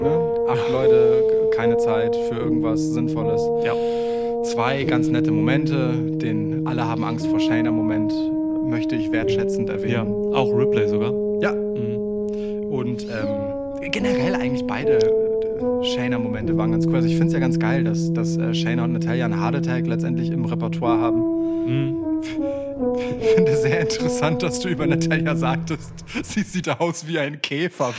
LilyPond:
\new Staff \with { instrumentName = "tuba" } { \time 4/4 \tempo 4 = 75 ais4 a4 ais4 dis4 | ais2 dis2~ | dis4 dis'2~ dis'8 g8~ | g8 gis2.~ gis8~ |
gis8 cis'4 b4 a4 b8~ | b8 e2.~ e8~ | e2 e'4. dis'8 | cis'8 b8 a4 b4 e4 | }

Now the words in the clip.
Ne? Acht Leute, g- keine Zeit für irgendwas Sinnvolles. Ja, Zwei ganz nette Momente, den alle haben Angst vor Shayna Moment, möchte ich wertschätzend ja, erwähnen. auch Ripley sogar. Ja. Mhm. Und ähm, generell eigentlich beide äh, Shayna-Momente waren ganz cool. Also ich finde es ja ganz geil, dass, dass äh, Shayna und Natalia einen Heart Attack letztendlich im Repertoire haben. Mhm. Ich finde sehr interessant, dass du über Natalia sagtest, sie sieht aus wie ein Käfer,